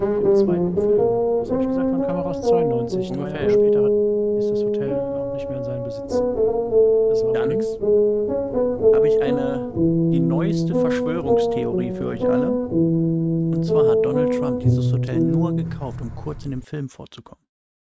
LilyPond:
\new Staff \with { instrumentName = "tuba" } { \time 4/4 \tempo 4 = 123 gis8 g8 f8 gis8 ais4 c'4 | cis'4 ais4 fis4 gis4~ | gis2 cis'2~ | cis'8 b8 a16 ais8 a2~ a16 |
gis4 cis'8 b8 a4 b4 | e2 b4 ais4 | fis4 b4 e2 | a4 b4 b,4 e4 | }